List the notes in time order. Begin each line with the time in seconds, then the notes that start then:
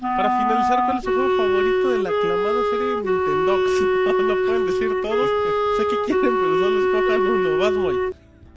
0.00 B3
1.03 F#4
2.04 G#4
3.03 F#4
5.08 G#4
6.08 F#4